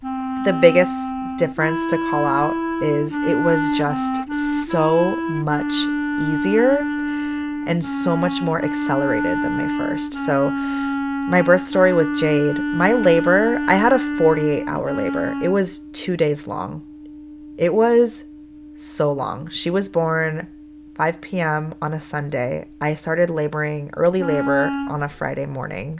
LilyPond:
\new Staff \with { instrumentName = "clarinet" } { \time 4/4 \tempo 4 = 77 c'2 e'2 | d'4 c'8 d'8 e'4 d'4~ | d'2 cis'4 d'4~ | d'4 cis'2 d'4~ |
d'2. cis'4 | d'1~ | d'1~ | d'2. cis'4 | }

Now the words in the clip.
the biggest difference to call out is it was just so much easier and so much more accelerated than my first. So, my birth story with Jade, my labor, I had a 48 hour labor. It was two days long. It was so long. She was born 5 p.m. on a Sunday. I started laboring early labor on a Friday morning.